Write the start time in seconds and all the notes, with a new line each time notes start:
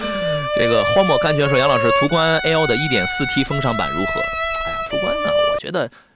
0.00 D5
1.42 C#5
2.08 F#5
3.50 E5
4.90 D5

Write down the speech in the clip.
这个荒漠甘泉说：“杨老师，途观 L 的 1.4T 风尚版如何？”哎呀，途观呢？我觉得